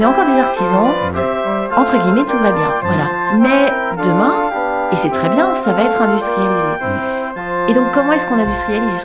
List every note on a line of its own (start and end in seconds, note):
0.00 0.56 C4
0.00 0.56 E4
0.00 0.55 G4
0.00 0.82 C5
0.55 1.13 F3
0.55 1.13 F4
0.55 0.83 A4
0.82 1.12 B4
0.82 1.10 D5
1.13 1.41 C4
1.13 1.69 G4
1.13 2.27 C5
1.13 1.69 E5
1.44 1.69 G3
1.69 2.26 A3
1.69 3.39 F4
1.69 2.26 F5
2.26 2.81 A#3
2.26 2.81 D5
2.26 2.54 G5
2.54 2.68 A5
2.68 2.82 G5
2.81 3.37 F3
2.81 3.66 C5
2.81 3.38 A5
3.38 3.95 C4
3.38 3.98 E4
3.38 3.95 G5
3.69 3.96 A#4
3.95 4.53 D4
3.95 4.51 F4
3.95 4.50 A4
3.95 5.08 F5
4.50 5.09 B3
4.50 5.08 D4
4.50 5.63 G4
5.09 5.66 C4
5.09 5.94 C4
5.09 5.62 E5
5.62 6.23 A3
5.62 6.20 A4
5.62 6.19 F5
5.94 6.79 F4
6.19 6.79 A#3
6.19 6.76 D5
6.19 7.33 G5
6.79 7.35 C4
6.79 7.35 E4
6.79 9.04 C5
7.35 8.48 F3
7.35 9.04 F4
7.35 9.04 A5
8.48 9.04 F4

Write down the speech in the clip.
est encore des artisans, entre guillemets, tout va bien, Mm. voilà. Mais demain, et c'est très bien, ça va être industrialisé. Et donc, comment est-ce qu'on industrialise,